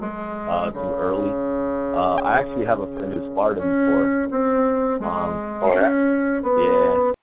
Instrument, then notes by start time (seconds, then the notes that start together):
bassoon
0.00 G#3
0.73 C#3
3.57 C#4
4.31 C4
4.99 G#3
5.72 C#4
6.42 B3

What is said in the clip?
uh too early. Uh I actually have a friend who sparred him before. Um Oh yeah. yeah.